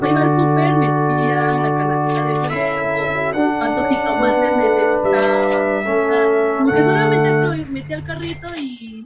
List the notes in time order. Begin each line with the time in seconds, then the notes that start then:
0.00 D3 F#4 A4 D5
2.49 C#4 E4 E5
3.33 D4 F#5
3.77 C#4
4.17 B3 B4
4.59 A3
5.02 G3 E5
5.84 A3 C#4 A4
6.67 D3 A3 F#5